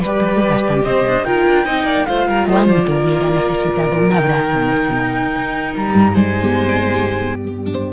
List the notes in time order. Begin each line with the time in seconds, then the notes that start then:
0.00 G3 G4 B4 D5
0.83 C4 C5 D#5
1.06 D4
1.24 D#4 F4 A#4 G5
1.47 D4
1.65 C4 D#4 D#5
1.84 A#3 D5
2.05 A3 F4 C5 F5
2.27 G3 A#4
2.45 A3 C5 D#5
2.65 F3 D5
2.87 A#3 A#4
3.69 A#2
4.09 D#3 D#4 G5
4.92 D#4
5.76 G3 A#5
6.12 G#3 C5 G#5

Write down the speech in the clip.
estuve bastante tiempo. ¿Cuánto hubiera necesitado un abrazo en ese momento?